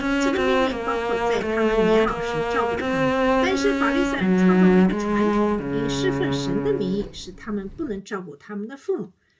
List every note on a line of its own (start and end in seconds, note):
0.00 0.35 C#4
0.36 0.71 C4
0.71 1.40 A#3
1.41 2.08 A3
2.08 2.78 A#3
2.80 3.48 C4
3.48 4.17 C#4
4.20 4.89 F#3
4.91 5.59 G#3
5.59 6.98 C#3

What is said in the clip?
这个命令包括在他们年老时照顾他们。但是法律赛人创造了一个传统，以侍奉神的名义，使他们不能照顾他们的父母。